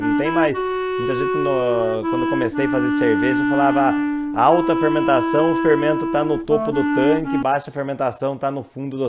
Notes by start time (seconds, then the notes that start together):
0.00 D4
0.23 E4
0.51 F#4
2.00 E4
2.51 D4
4.46 E4
6.45 A3
6.70 D4
7.21 C#4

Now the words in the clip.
Não tem mais. Muita gente, no, quando eu comecei a fazer cerveja, falava alta fermentação, o fermento está no topo do tanque, baixa fermentação está no fundo do